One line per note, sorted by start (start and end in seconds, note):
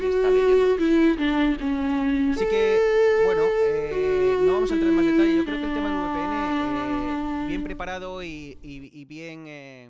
0.00 0.78 F#4
0.78 1.17 E4
1.18 1.57 D4
1.60 2.36 C#4
2.36 3.91 A4
3.91 4.69 F#4
4.69 5.45 E4
5.45 7.79 D4